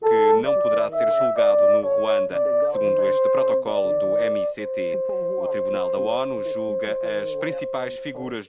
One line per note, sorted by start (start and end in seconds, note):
0.02 0.44 A4
0.44 0.90 D5
0.92 1.36 E5
1.36 1.82 D5
1.82 2.28 C#5
2.32 2.73 D5
2.73 3.65 C5
3.66 4.58 D5
4.58 8.35 C5